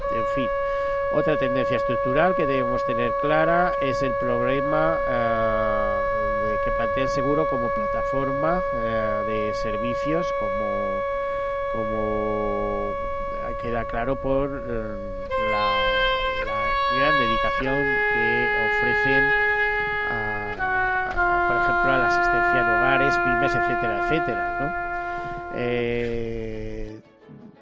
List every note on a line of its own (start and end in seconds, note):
0.00 15.29 C#5
15.29 16.45 C5
16.45 17.63 C#5
17.64 20.57 G#4
20.57 21.14 F#4
21.14 25.85 F4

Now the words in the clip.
En fin, otra tendencia estructural que debemos tener clara es el problema eh, de que plantea el seguro como plataforma eh, de servicios, como como queda claro por la, la gran dedicación que ofrecen a, por ejemplo, a la asistencia en hogares, pymes, etcétera, etcétera, ¿no? Eh,